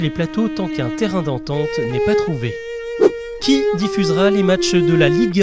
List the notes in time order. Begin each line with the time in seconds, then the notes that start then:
0.00 D#4
1.53 A#4
1.91 G#4
2.28 A#4
3.42 G#4
3.80 G4
4.55 F4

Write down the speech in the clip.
les plateaux tant qu'un terrain d'entente n'est pas trouvé. Qui diffusera les matchs de la Ligue